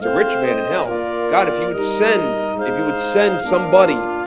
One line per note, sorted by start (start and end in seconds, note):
0.00 0.86 A3
0.00 0.84 C4
0.00 0.83 C5
0.00 0.43 F5
0.43 0.86 D#5
0.83 1.72 A#3
0.83 1.70 F4
0.83 2.55 A#4
0.83 1.72 D5
1.72 2.54 G3
1.72 3.41 D#4
1.72 2.57 D#5
2.54 3.39 G#3
2.54 3.43 C5
2.54 4.26 F5
3.41 4.26 A#3
3.41 4.26 D4
3.41 3.84 A#4
3.84 4.26 F4